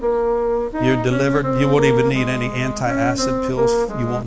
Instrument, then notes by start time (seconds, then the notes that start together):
bassoon
0.00 A#3
0.72 D#4
1.09 C#4
1.41 C4
1.77 A#3
2.13 G#3
2.85 C#4
3.16 C4
3.56 A#3
3.87 G#3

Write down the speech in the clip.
You're delivered. You won't even need any anti-acid pills. You won't